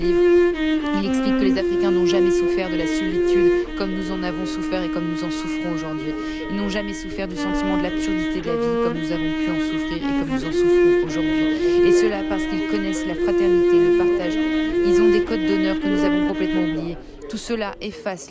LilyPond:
\new Staff \with { instrumentName = "viola" } { \time 4/4 \tempo 4 = 114 f'4 dis'8 d'8 c'4 f'4~ | f'4 dis'4 f'4 dis'4~ | dis'1~ | dis'2 d'4 dis'4 |
ais4 dis'2 cis'8 c'16 dis'16 | f'4 dis'4 f'4 dis'4~ | dis'4 f'2 dis'4 | f'4 dis'4 d'4 dis'4 | }